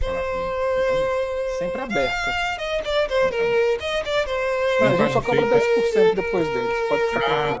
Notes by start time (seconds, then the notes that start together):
0.01 C5
1.89 F5
2.58 D#5
2.84 D5
3.08 C5
3.31 A#4
3.79 D#5
4.05 D5
4.25 C5
5.23 A#4
5.92 A4
6.16 A#4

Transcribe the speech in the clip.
falar aqui. Eu falei. Sempre aberto aqui. Então tá bom. Não, a gente só cobra feita... 10% depois deles. Pode ficar Ah, tranquilo.